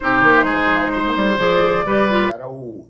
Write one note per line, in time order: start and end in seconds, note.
0.00 0.23 C4
0.00 1.38 D#4
0.00 0.44 G4
0.00 1.38 C5
0.23 0.44 A#3
0.44 1.14 G#3
0.44 0.91 G#4
0.92 1.85 C5
1.16 1.38 G3
1.38 1.85 F3
1.38 1.85 G#4
1.38 2.31 D5
1.85 2.31 G3
1.85 2.09 G4
1.85 2.31 B4
2.10 2.31 F4